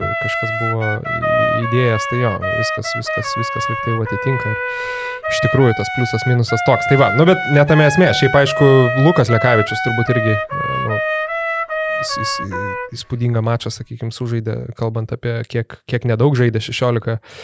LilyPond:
\new Staff \with { instrumentName = "trumpet" } { \time 4/4 \tempo 4 = 149 e''2 fis''8 e''8 dis''4 | cis''2 dis''4 e''8 dis''8 | cis''2 b'2~ | b'4 dis''4 fis''2 |
f''2 fis''4 gis''4 | fis''4 dis''2 e''4 | fis''4 dis''4 cis''4 dis''4 | e''4 dis''4 cis''4 b'4 | }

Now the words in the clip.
kažkas buvo įdėjęs, tai jo, viskas, viskas, viskas liktai jau atitinka ir iš tikrųjų tas pliusas minusas toks. Tai va, nu bet netame esmė, šiaip aišku, Lukas Lekavičius turbūt irgi, e, nu, jis, jis įspūdingą mačą, sakykime, sužaidė, kalbant apie kiek, kiek nedaug žaidė, 16,